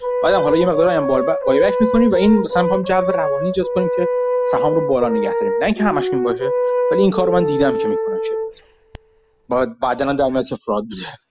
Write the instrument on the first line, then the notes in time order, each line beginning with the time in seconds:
horn
0.00 B4
0.70 C#5
1.41 B4
2.12 A#4
2.49 B4
2.83 C#5
3.60 B4
4.97 A#4
5.76 F#4
6.39 B4
7.11 A4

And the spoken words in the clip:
بعدم حالا یه مقدار هم بای بک می‌کنیم و این مثلا می‌خوام جو روانی ایجاد کنیم که سهام رو بالا نگه داریم. نه اینکه همش این باشه ولی این کارو من دیدم که می‌کنن شرکت ها. بعد بعدا در میاد که fraud بوده.